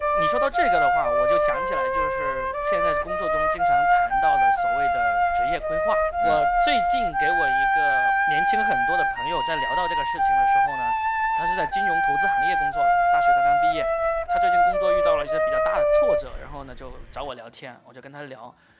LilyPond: \new Staff \with { instrumentName = "flute" } { \time 4/4 \tempo 4 = 118 d''4 f''4 d''4 c''4~ | c''4 d''4 dis''4 f''4 | g''4 f''2 dis''4 | f''2 g''2~ |
g''2 ais''2 | g''4 a''2 g''4~ | g''4 f''2 e''4 | f''4 d''4 dis''4 d''4 | }